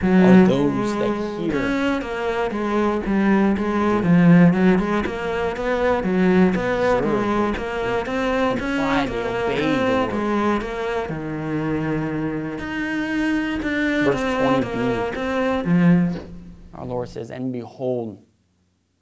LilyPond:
\new Staff \with { instrumentName = "cello" } { \time 4/4 \tempo 4 = 119 fis4 gis2 cis'4 | ais4 gis4 g4 gis4 | f4 fis8 gis8 ais4 b4 | fis4 b4 gis4 ais4 |
c'4 cis'4 ais4 c'4 | gis4 ais4 dis2~ | dis4 dis'2 d'4 | c'4 ais4 c'4 f4 | }